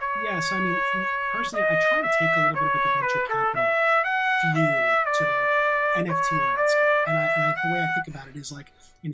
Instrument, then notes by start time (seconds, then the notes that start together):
trumpet
0.00 C#5
1.53 D#5
2.02 E5
2.54 C#5
3.01 B4
3.29 A4
3.55 E5
4.04 F#5
4.54 E5
5.05 D5
6.08 C#5
6.56 D5
7.06 E5
7.56 F#5